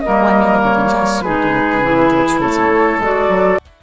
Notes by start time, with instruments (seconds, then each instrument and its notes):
0.00 clarinet A#3, oboe A#4, flute D#5
0.07 bassoon G3
0.64 flute C#5
1.21 bassoon G#3, clarinet D#4, oboe G#4, flute B4
1.82 bassoon E3, clarinet E4
2.40 bassoon A3, oboe A4, flute C#5
2.98 bassoon G#3, clarinet F#4, flute D5
3.28 bassoon F#3